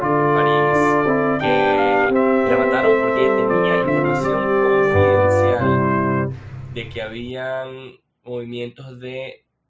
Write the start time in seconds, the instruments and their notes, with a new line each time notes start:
0.00 tuba D3, trombone F4, horn A4, trumpet D5
0.71 tuba D4
1.05 tuba C4, trombone E4
1.40 tuba B3, trombone D4, horn G4, trumpet G5
1.77 trumpet F5
2.09 tuba C4, trombone C4, trumpet E5
2.46 tuba B3
2.82 tuba A3, horn A4
3.15 tuba G3
3.48 tuba F3, trumpet D5
3.83 tuba D3, horn F4, trumpet E5
4.04 trumpet F5
4.17 tuba G3, horn G4
4.23 trumpet D5
4.92 tuba G2, trombone B3
5.23 horn F4
5.59 tuba C3, trombone G3, horn E4, trumpet C5